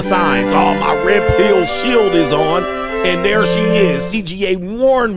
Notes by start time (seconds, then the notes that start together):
0.00 G3 D4 B4 G5
0.44 F5
0.80 A3 A4 C5
1.65 B3 G4 D5
2.47 C4 E5
2.89 A4 C5
3.12 A#4
3.30 F3 A4 D5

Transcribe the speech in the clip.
signs? Oh, my red pill shield is on, and there she is. CGA warned